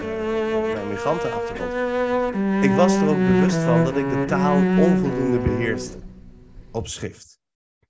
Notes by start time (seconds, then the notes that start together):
0.00 A3
0.77 A#3
1.58 B3
2.33 G3
3.09 F#3
3.51 E3
3.90 C#3
4.28 F#3
5.08 B2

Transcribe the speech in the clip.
mijn migrantenachtergrond ik was er ook bewust van dat ik de taal onvoldoende beheerste op schrift.